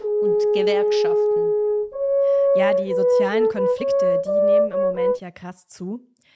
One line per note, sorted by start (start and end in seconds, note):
0.00 1.89 G#4
1.91 2.86 C#5
2.86 3.30 B4
3.30 3.54 A4
3.55 3.77 B4
3.77 4.24 C#5
4.25 4.70 D5
4.70 4.94 C#5
4.94 5.18 B4